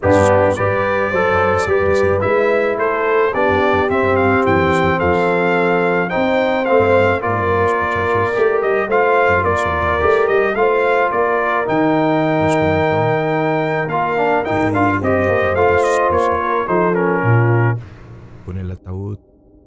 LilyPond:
<<
  \new Staff \with { instrumentName = "trumpet" } { \time 4/4 \tempo 4 = 108 g'4 d''2. | e''4 c''4 d''4 e''8 f''8 | g''4 f''2 g''4 | f''4 d''2~ d''8 dis''8 |
f''4 d''4. dis''8 f''4 | d''4 g''2.~ | g''4 f''4 g''8 f''8 dis''4 | f''8 dis''8 cis''4 c''8 ais'4. | }
  \new Staff \with { instrumentName = "horn" } { \time 4/4 d'4 b'4 c''4 b'4~ | b'4 a'4 g'2~ | g'4 a'2 c''4~ | c''4 ais'2. |
c''4 ais'2 c''4 | ais'1~ | ais'2. c''4~ | c''4. ais'8 a'4 f'4 | }
  \new Staff \with { instrumentName = "trombone" } { \time 4/4 b4 g'4 a'4 g'4 | e'2 d'4 c'4~ | c'2. dis'4 | c'4 f'2 g'4 |
f'2 g'4 f'4~ | f'4 dis'2.~ | dis'4 f'8 d'8 dis'8 f'8 g'4 | f'2 dis'8 cis'4. | }
  \new Staff \with { instrumentName = "tuba" } { \time 4/4 g,4 g4 fis4 g4 | gis4 a4 b4 c'4 | e4 f2 c'4 | a4 ais2 a8 g8 |
a4 ais4 a8 g8 a4 | ais4 dis2.~ | dis4 ais4 dis'8 d'8 c'8 ais8 | a4 ais4 f4 ais,4 | }
>>